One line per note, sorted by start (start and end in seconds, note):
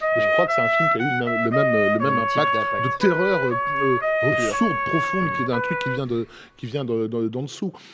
0.00 0.47 D#5
0.47 0.98 E5
0.99 1.24 F#5
1.25 1.50 E5
1.51 1.99 D#5
1.99 3.00 C#5
3.00 3.50 B4
3.50 4.01 C#5
4.01 4.51 D#5
4.51 5.51 C#5
5.51 6.02 B4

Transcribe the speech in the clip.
Je crois que c'est un film qui a eu le même le même, le même, impact, de terreur euh, euh, sourde profonde qui est d'un truc qui vient de qui vient de- de- d'en dessous.